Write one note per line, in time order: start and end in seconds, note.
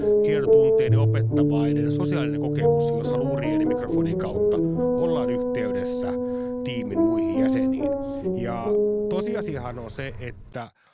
0.00 0.43 G#3
0.45 0.87 A3
0.87 1.30 A2
1.30 2.60 D3
2.60 3.03 A#3
3.04 3.23 B3
3.23 3.43 C#4
3.43 3.65 D#4
3.66 3.87 B3
3.89 4.10 E3
4.10 4.31 F#3
4.33 4.54 G#3
4.54 4.75 E3
4.75 6.91 B3
6.95 7.34 E4
7.34 7.77 C4
7.79 8.22 C#4
8.22 8.63 F#3
8.63 9.49 G#3